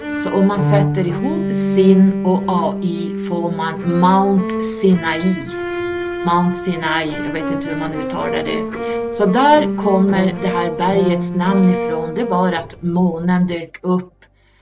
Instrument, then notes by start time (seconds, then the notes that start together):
double bass
0.00 D4
0.56 D3
1.12 G3
3.82 C4
4.37 A3
4.94 E4
5.46 F4
6.81 E4
7.11 D4
7.38 C#4
7.63 D4
7.91 C4
8.19 A#3
8.45 A3
8.74 A#3
9.27 A3
9.55 G3
9.82 A3
10.11 F3
10.36 A#3
10.91 F3
11.44 A#3